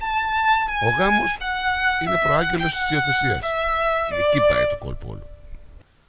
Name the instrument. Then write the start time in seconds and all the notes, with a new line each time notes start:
violin
0.00 A5
0.67 G#5
1.40 F#5
2.06 E5
2.38 F#5
2.59 G5
2.72 F#5
3.42 E5
4.11 D5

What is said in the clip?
Ο γάμος είναι προάγγελος της υιοθεσίας. Εκεί πάει το κόλπο όλο.